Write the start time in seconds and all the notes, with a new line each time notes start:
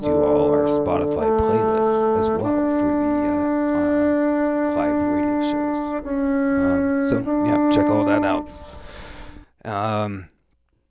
0.00 D3
1.18 A3
2.42 D4
6.03 C#4
7.24 D4